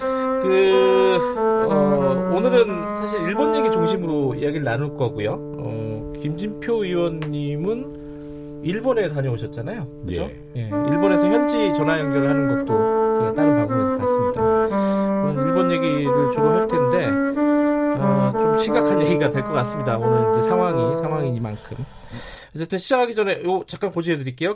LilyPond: \new Staff \with { instrumentName = "bassoon" } { \time 4/4 \tempo 4 = 90 c'4 b4 a8 g8 fis4 | gis4 a4 d2~ | d1~ | d1 |
d'2 cis'4 a4 | d'8 c'8 b8 a8 g4 c'4 | b8 a8 b8 cis'8 d'4 g8 a8 | d4 gis4 a4 e4 | }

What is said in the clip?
그 어, 오늘은 사실 일본 얘기 중심으로 이야기를 나눌 거고요. 어, 김진표 의원님은 일본에 다녀오셨잖아요. 그렇죠? 예. 예. 일본에서 현지 전화 연결하는 것도 제가 다른 방송에서 봤습니다. 네. 오늘 일본 얘기를 주로 할 텐데 어, 좀 심각한 얘기가 될 것 같습니다. 오늘 이제 상황이 상황이니만큼. 어쨌든 시작하기 전에 요 잠깐 고지해 드릴게요.